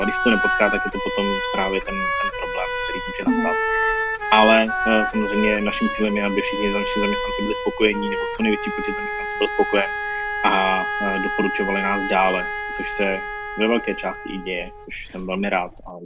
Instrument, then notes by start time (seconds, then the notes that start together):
oboe
0.00 F#4
0.92 B4
1.85 C#5
2.32 B4
3.27 A4
4.19 G#4
4.66 F#4
5.12 B4
5.59 C#5
6.07 B4
7.91 A#4
8.39 G#4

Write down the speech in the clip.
A když se to nepotká, tak je to potom právě ten, ten problém, který může nastat. Mm-hmm. Ale uh, samozřejmě naším cílem je, aby všichni naši zaměstnanci byli spokojení, nebo co největší počet zaměstnanců byl spokojen a uh, doporučovali nás dále, což se ve velké části i děje, což jsem velmi rád a